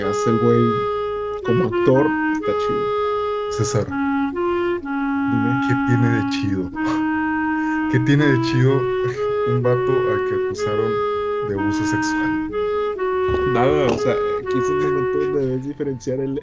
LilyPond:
\new Staff \with { instrumentName = "clarinet" } { \time 4/4 \tempo 4 = 125 gis'2. fis'8 f'8 | dis'4 gis'2. | cis'4 f'4 cis'2~ | cis'2 dis'2~ |
dis'4 e'4 fis'4 gis'4 | fis'2 gis'2 | dis'2 gis'4 fis'4~ | fis'4 gis'4 fis'2 | }